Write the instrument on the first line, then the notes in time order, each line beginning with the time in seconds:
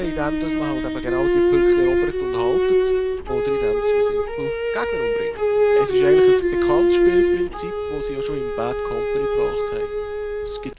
viola
0.02 D#4
1.07 F4
2.11 F#4
3.26 G#4
4.27 A#4
5.36 G#4
5.89 F#4
6.40 F4
7.52 G#4